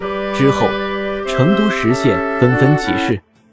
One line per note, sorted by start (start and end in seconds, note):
0.00 1.24 G3
0.00 2.48 G4
0.00 1.22 B4
0.00 1.25 D5
1.24 1.86 C4
1.24 1.86 C5
1.24 2.48 E5
1.86 2.48 C#4
1.86 3.12 A4
2.48 2.81 D4
2.48 2.82 F#4
2.48 3.10 F#5
2.81 3.12 C#4
2.81 3.12 E4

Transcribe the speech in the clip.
之后，成都十县纷纷起事，